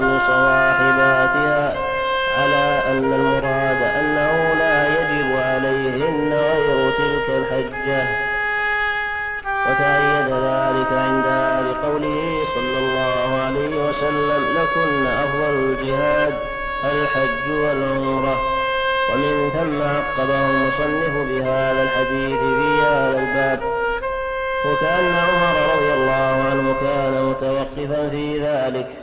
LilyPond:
\new Staff \with { instrumentName = "oboe" } { \time 4/4 \tempo 4 = 70 f'2 c''4. ais'8 | gis'2. ais'4~ | ais'4 gis'2 g'4 | dis'2 c''2 |
cis''2~ cis''8 c''8 cis''4~ | cis''4 c''2 cis''4~ | cis''4 c''4 ais'4 gis'8 ais'8 | c''1 | }